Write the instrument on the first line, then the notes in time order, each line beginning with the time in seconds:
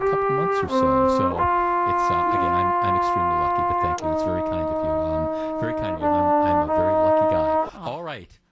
trombone
0.00 G4
0.67 C4
1.38 F4
4.00 D#4
6.00 D4
6.66 D#4